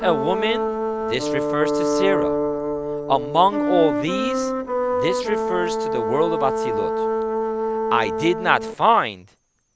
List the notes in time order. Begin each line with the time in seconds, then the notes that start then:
0.00 A3
1.16 D3
3.50 D4
4.06 C4
4.66 B3
5.23 A3